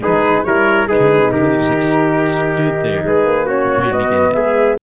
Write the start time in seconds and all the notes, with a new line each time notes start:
0.00 G#3 D#4 G#4 B4
0.44 G3 E4 A#4 C#5
0.87 G#3 D#4 G#4 B4
1.31 D#3 G4 A#4
3.03 G#3 G#4 B4
3.24 A#3
3.45 C#4 F#4 C#5
3.91 B3 D#5
4.33 G#3 G#4 E5